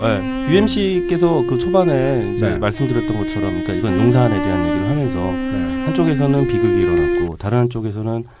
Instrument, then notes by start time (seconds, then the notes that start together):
viola
0.00 C4
0.93 F4
2.74 D#4
3.86 C4
4.08 D4
5.02 C4
6.36 F4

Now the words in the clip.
예. UMC께서 그 초반에 이제 네. 말씀드렸던 것처럼, 그러니까 이건 용산에 대한 얘기를 하면서 네. 한쪽에서는 비극이 일어났고 다른 한쪽에서는